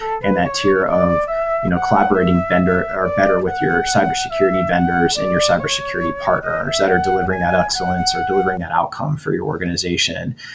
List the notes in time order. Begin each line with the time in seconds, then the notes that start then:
0.00 A4
0.21 B4
0.43 C#5
0.87 D5
1.27 E5
1.73 F#5
2.13 E5
3.00 D5
3.44 F#5
4.29 E5
4.71 F#5
5.14 D5
5.58 C#5
6.42 D#5
6.65 E5
6.85 F#5
7.29 G#5
7.73 F#5